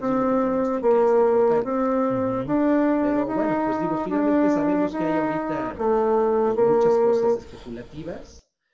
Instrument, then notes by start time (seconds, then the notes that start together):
bassoon
0.00 C4
0.81 A#3
1.63 C4
2.46 D4
3.27 D#4
4.08 D4
4.91 D#4
5.78 A3
6.55 A#3